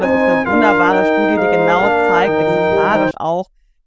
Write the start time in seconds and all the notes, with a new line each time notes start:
0.00 C4 D#4 C5 G#5
0.44 D4 F4 A#4 F5
0.88 D#4 G5
0.94 D#4
1.35 G#3 C5 F5
1.80 A#3 D4 A#4
2.23 D#3 D#4 G5
2.45 F3
2.70 G3
2.91 D#3 C5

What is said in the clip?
Das ist eine wunderbare Studie, die genau zeigt, exemplarisch auch,